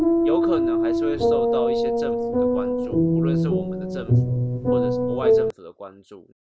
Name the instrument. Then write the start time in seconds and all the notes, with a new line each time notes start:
tuba
0.00 E4
1.20 A#3
2.33 B3
2.92 E3
3.48 F#3
4.09 B2
4.65 B3
5.22 A3